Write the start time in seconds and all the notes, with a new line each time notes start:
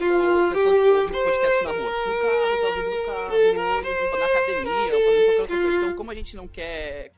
0.00 F4
0.54 G4
1.13 C5
1.66 A#4
3.28 A4
3.55 A#4
3.83 C5
4.64 A#4
4.91 A4
5.49 F4